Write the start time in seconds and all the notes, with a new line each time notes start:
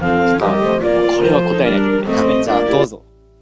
0.00 F3 C4 A4 F5
0.39 G3 G4 A#4 D#5
0.60 A3 C5
0.79 A#3 F4 D5
1.02 A#4
1.21 F3 C5
1.42 A4
1.52 D#4
1.62 G3 D4 A#4
2.04 A3 C4 C5 D#5
2.45 A#3 D4 F4 D5
2.66 E4 G4
2.77 F4